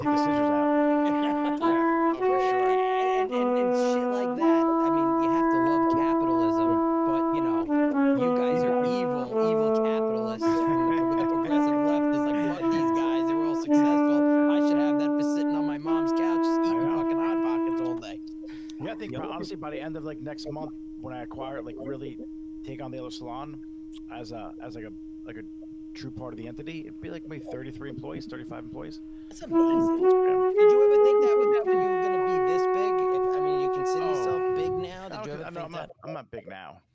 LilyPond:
\new Staff \with { instrumentName = "saxophone" } { \time 4/4 \tempo 4 = 55 d'4. e'8 fis'4 b4 | e'2. d'16 cis'16 b8~ | b8 a4 e'4 d'4 e'8~ | e'8 d'2 e'4.~ |
e'8 dis'2.~ dis'8~ | dis'1~ | dis'2. e'8 fis'8 | gis'4 fis'2. | }